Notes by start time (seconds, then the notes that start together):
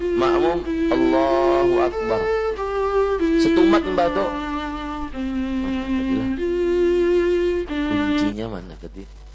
0.00 F4
0.65 E4
1.28 F4
1.91 A4
2.56 G4
3.19 E4
3.82 D4
5.12 C4
6.37 F4
7.68 D4